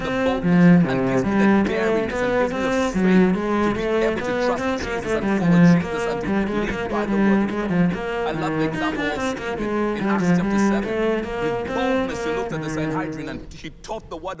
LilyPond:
\new Staff \with { instrumentName = "cello" } { \time 4/4 \tempo 4 = 144 c'4 f4 c4 g4 | a4 b4 c'4 fis4 | gis4 a4 b4 c'8 ais8 | a8 g8 f4 ais4 g8 gis8 |
ais8 gis8 g4 gis8 f8 ais4 | dis4 dis'8 d'8 c'8 ais8 gis4 | g8 f8 g4 a4 ais4 | c'4 ais4 dis2 | }